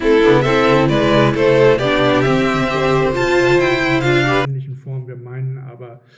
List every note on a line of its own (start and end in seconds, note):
0.00 0.24 A3
0.00 0.21 C4
0.00 0.43 E4
0.00 0.41 A4
0.23 0.45 B3
0.23 0.45 D4
0.41 0.89 C4
0.41 1.81 E4
0.41 0.87 A4
0.41 0.86 E5
0.88 1.34 G#3
0.88 1.33 B4
0.88 1.33 D5
1.34 1.79 A3
1.34 1.78 A4
1.34 1.78 C5
1.78 2.24 B3
1.78 2.26 D4
1.78 2.67 G4
1.78 2.21 D5
2.21 3.15 C4
2.21 2.69 C4
2.21 3.11 E5
2.68 3.12 G4
2.68 4.25 C5
3.12 3.79 F4
3.12 3.58 F4
3.12 3.59 A5
3.58 4.03 E4
3.58 4.00 G5
3.80 4.02 E4
4.00 4.45 D4
4.00 4.25 F4
4.00 4.45 F5
4.25 4.45 G4
4.25 4.45 B4